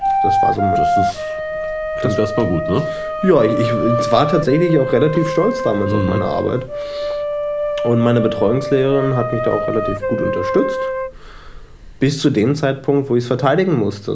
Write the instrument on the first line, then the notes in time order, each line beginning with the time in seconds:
flute
0.00 G5
0.57 F5
1.14 D#5
3.33 D5
4.45 C5
6.66 D5
8.87 D#5
10.01 C5